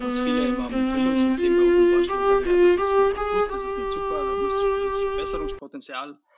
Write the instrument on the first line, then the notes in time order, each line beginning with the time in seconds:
viola
0.00 B3
0.71 C4
1.38 F4
2.08 G4
2.45 F4
2.77 G4
3.16 G#4
3.49 G4